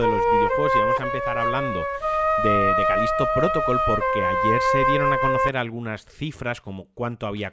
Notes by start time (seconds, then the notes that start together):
0.00 A#4
0.49 C5
1.00 C#5
2.00 D#5
4.00 C5